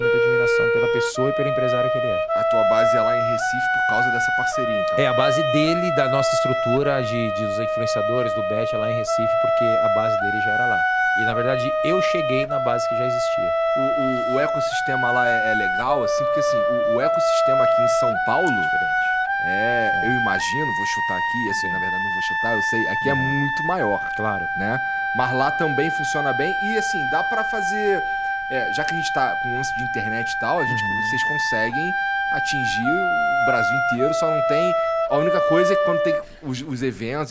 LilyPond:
\new Staff \with { instrumentName = "clarinet" } { \time 4/4 \tempo 4 = 53 ais'4 dis''4 e''4 fis''4 | dis''4 e''4 dis''2 | e''4 fis''4 dis''4 e''4~ | e''4 fis''4 d''4 e''4 |
fis''4 g''4 ais''4 a''4~ | a''4 g''2.~ | g''2. a''4 | g''4 f''4 e''4 d''4 | }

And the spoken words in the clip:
muita admiração pela pessoa e pelo empresário que ele é. A tua base é lá em Recife por causa dessa parceria, então? É, a base dele, da nossa estrutura de, de dos influenciadores, do Bet, é lá em Recife, porque a base dele já era lá. E na verdade eu cheguei na base que já existia. O, o, o ecossistema lá é, é, legal, assim, porque assim, o, o, ecossistema aqui em São Paulo. Diferente. É, é, eu imagino, vou chutar aqui, assim, Sim. na verdade não vou chutar, eu sei, aqui é, é muito maior. Claro. Né? Mas lá também funciona bem e assim, dá para fazer. É, já que a gente tá com um lance de internet e tal, a gente, uhum. vocês conseguem atingir o Brasil inteiro, só não tem. A única coisa é que quando tem os, os eventos,